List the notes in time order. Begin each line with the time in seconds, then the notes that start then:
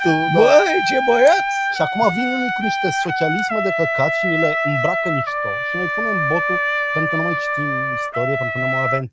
0.00 G5
1.75 F#5
2.61 G5
3.08 F#5
3.49 E5
5.25 D5
8.13 E5